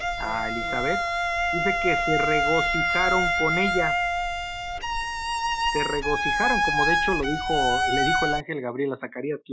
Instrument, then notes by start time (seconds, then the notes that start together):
violin
0.00 F5
4.81 A#5
6.02 G#5
7.23 F#5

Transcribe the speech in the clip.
a Elizabeth, dice que se regocijaron con ella. Se regocijaron, como de hecho lo dijo, le dijo el ángel Gabriel a Zacarías que